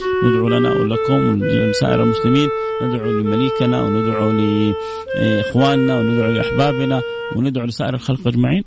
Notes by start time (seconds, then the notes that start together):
0.00 F#4
0.44 G4
0.89 A4
1.40 B4
1.85 A4
3.00 G#4
3.23 A4
5.06 C5
5.56 A#4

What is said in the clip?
ندعو لنا ولكم ولسائر المسلمين. ندعو لمليكنا. وندعو لإخواننا. وندعو لأحبابنا. وندعو لسائر الخلق أجمعين.